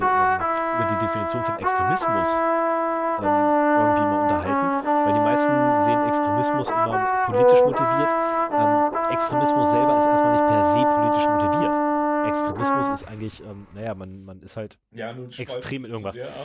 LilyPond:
\new Staff \with { instrumentName = "trombone" } { \time 4/4 \tempo 4 = 148 fis'4 e'2. | fis'4 e'2. | d'2. cis'4 | d'1~ |
d'8 e'8 fis'4 b4 e'4~ | e'4 d'4 e'4 d'4~ | d'1~ | d'2. cis'4 | }